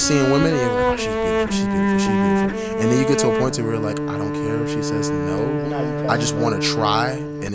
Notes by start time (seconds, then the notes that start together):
0.00 C#4
0.50 B3
0.97 A3
1.49 G3
2.51 A3
3.45 D3